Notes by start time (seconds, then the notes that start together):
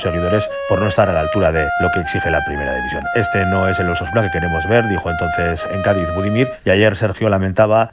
0.00 D#5
0.48 C#5
0.99 D#5
1.53 F5
2.03 G5
2.52 G#5
3.02 F5
4.03 G5
5.04 F5
5.56 D#5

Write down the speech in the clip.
seguidores por no estar a la altura de lo que exige la primera división. Este no es el Osasuna que queremos ver, dijo entonces en Cádiz Budimir, y ayer Sergio lamentaba,